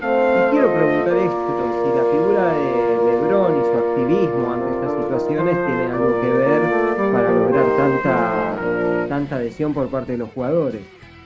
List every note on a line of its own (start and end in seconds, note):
0.00 1.08 A3
0.00 0.54 C4
0.00 1.10 C5
0.00 0.54 F5
0.54 6.43 F4
0.54 1.08 D#5
1.08 4.30 A#3
1.08 5.62 A#4
1.08 5.36 D5
4.30 4.56 A#2
4.56 4.82 C3
4.82 5.08 D3
5.08 5.35 D#3
5.36 5.90 F3
5.36 5.90 C5
5.62 5.89 A4
5.92 6.43 A#2
5.92 6.45 A#4
5.92 7.51 D5
6.43 6.69 A#3
6.43 8.05 A#3
6.43 6.96 F4
6.69 6.96 A3
6.96 7.23 G3
6.96 8.03 G4
7.25 7.51 F3
7.51 8.02 D#3
7.51 8.56 C5
8.02 8.56 F3
8.02 8.58 A3
8.02 8.31 F4
8.32 8.58 D#4
8.56 9.14 A#2
8.56 9.12 F3
8.56 9.13 D4
8.56 9.10 A#4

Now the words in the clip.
y quiero preguntar esto, si la figura de Lebron y su activismo ante estas situaciones tiene algo que ver para lograr tanta, tanta adhesión por parte de los jugadores.